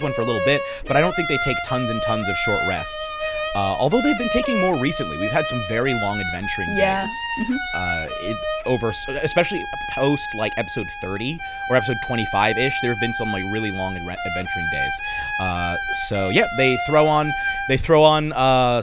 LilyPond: \new Staff \with { instrumentName = "violin" } { \time 4/4 \tempo 4 = 108 cis''4. dis''8 f''4 dis''4 | f''4 dis''2 f''8 dis''8 | cis''8 dis''2 f''8 fis''8 gis''8~ | gis''8 ais''4 fis''4 dis''4 gis''8~ |
gis''1~ | gis''8 g''2.~ g''8~ | g''4. f''8 g''4 gis''4 | g''4 f''2 g''4 | }